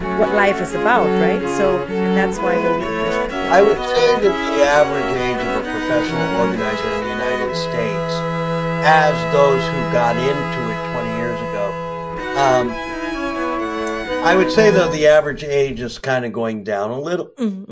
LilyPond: <<
  \new Staff \with { instrumentName = "violin" } { \time 4/4 \tempo 4 = 128 fis'4. gis'8 a'4 gis'4 | a'4 b'4 cis''4 e''4 | dis''4 e''4 fis''8 e''8 dis''8 e''8 | fis''2 e''4 dis''4 |
e''1~ | e''1~ | e''2 fis''4 gis''4~ | gis''4 fis''2 gis''4 | }
  \new Staff \with { instrumentName = "saxophone" } { \time 4/4 cis'4 fis'8 f'8 fis'4 f'4 | fis'4 e'2 fis'4~ | fis'4 gis'4 fis'2 | b'4 ais'4 b'2~ |
b'1~ | b'1~ | b'1 | cis''2 b'2 | }
  \new Staff \with { instrumentName = "cello" } { \time 4/4 a8 b8 cis'2.~ | cis'4 b4 a8 b8 cis'4 | b4 e'4 cis'4 b8 cis'8 | dis'4 cis'4 gis'4 fis'4 |
gis'1~ | gis'1~ | gis'2 fis'4 e'4~ | e'2 dis'4 b4 | }
  \new Staff \with { instrumentName = "cello" } { \time 4/4 fis8 gis8 a8 gis8 fis4 cis4 | fis4 gis4 a4 ais4 | b4 cis'4 ais4 b4~ | b8 dis8 e8 fis8 gis8 ais8 b4 |
e1~ | e1~ | e2 dis'4 e'8 dis'8 | cis'8 b8 a4 b4 e4 | }
>>